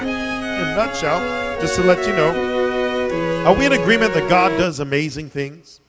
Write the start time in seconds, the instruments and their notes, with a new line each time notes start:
0.00 tuba C4, cello G#4, violin D#5
0.07 violin G#5
0.41 violin F#5
0.80 tuba C#4, violin C#5 F5
1.18 tuba B3
1.55 tuba A#3, cello F#4, violin F#5
1.97 violin E5
2.32 tuba B3, violin B4 D#5
3.09 tuba E3, cello G#4, violin C#5
3.84 tuba F#3, cello F#4, violin A#4
4.26 cello E4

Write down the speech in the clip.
In a nutshell, just to let you know, are we in agreement that God does amazing things?